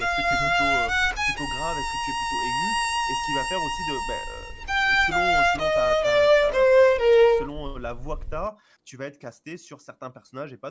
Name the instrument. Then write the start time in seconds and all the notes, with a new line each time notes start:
violin
0.00 F5
0.88 F#5
1.16 G#5
1.36 A#5
4.67 G5
5.11 F5
5.58 D#5
6.03 D5
6.52 C5
6.98 A#4